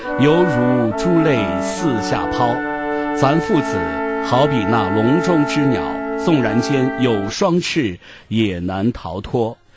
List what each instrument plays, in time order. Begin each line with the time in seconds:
0.00 bassoon B3, clarinet D4, oboe F#4
0.06 flute D5
0.88 bassoon A3, clarinet C#4, oboe A4, flute E5
1.34 bassoon G3
1.75 bassoon F#3, clarinet D4, flute F#5
2.17 bassoon E3
2.60 bassoon D3
3.46 bassoon A3, clarinet C#4, flute E5
6.46 oboe G4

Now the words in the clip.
犹如珠泪四下抛。咱父子好比那笼中之鸟。纵然间有双翅，也难逃脱。